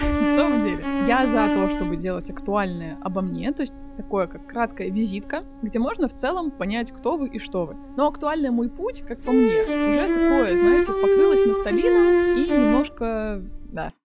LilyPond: \new Staff \with { instrumentName = "viola" } { \time 4/4 \tempo 4 = 149 d'2 cis'4 d'4~ | d'4 cis'2.~ | cis'1~ | cis'1~ |
cis'1~ | cis'2. a'4 | d'4 e'4 f'4 g'4~ | g'4 f'2 d'4 | }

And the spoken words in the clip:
На самом деле, я за то, чтобы делать актуальное обо мне, то есть такое как краткая визитка, где можно в целом понять, кто вы и что вы. Но актуальный мой путь, как по мне, уже такое, знаете, покрылось нафталином и немножко, да,